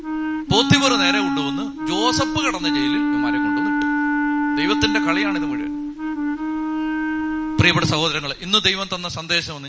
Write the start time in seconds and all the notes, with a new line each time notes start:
0.00 D#4
0.46 C#4
1.73 D#4
2.58 D4
5.95 D#4
6.14 D4
6.35 D#4